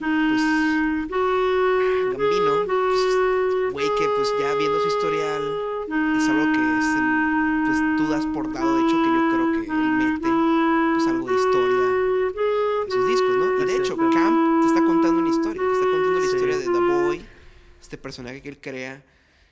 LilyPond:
\new Staff \with { instrumentName = "clarinet" } { \time 4/4 \tempo 4 = 112 dis'2 fis'2 | gis'4 fis'2 gis'4~ | gis'2. dis'4~ | dis'1 |
e'2 dis'4 e'4~ | e'4 fis'2 gis'4 | fis'2 e'2~ | e'4 fis'2 f'4 | }